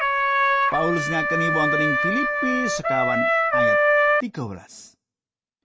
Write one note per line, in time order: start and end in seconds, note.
0.00 0.70 C#5
0.71 2.81 D5
2.84 3.51 E5
3.51 4.21 D5